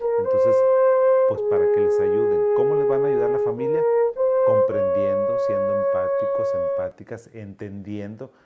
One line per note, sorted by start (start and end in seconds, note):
0.00 0.24 A#4
0.24 1.34 C5
1.34 3.57 G#4
3.57 4.12 A#4
4.16 4.69 C5
4.69 6.91 C#5